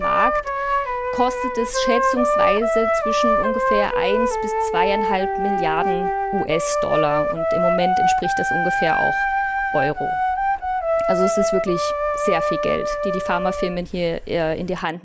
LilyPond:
\new Staff \with { instrumentName = "flute" } { \time 4/4 \tempo 4 = 139 d''4 cis''4 b'2 | c''4 d''4 e''4 d''4 | c''4 b'4 a'2 | g'2. d''4~ |
d''4 e''4 fis''4 g''4~ | g''2. fis''4 | g''8 fis''8 e''2 d''4~ | d''1 | }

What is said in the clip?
Markt, kostet es schätzungsweise zwischen ungefähr eins bis zweieinhalb Milliarden US-Dollar und im Moment entspricht das ungefähr auch Euro. Also es ist wirklich sehr viel Geld, die die Pharmafirmen hier äh, in die Hand